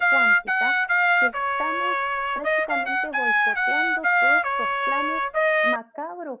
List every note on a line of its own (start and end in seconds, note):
0.00 0.44 F5
0.47 0.88 F#5
0.88 1.33 F5
1.33 2.43 C#5
2.43 2.65 D#5
2.69 2.85 F5
2.85 3.08 F#5
3.12 3.55 G#5
3.55 3.99 F#5
4.03 4.43 F5
4.43 5.32 C#5
5.34 5.76 D#5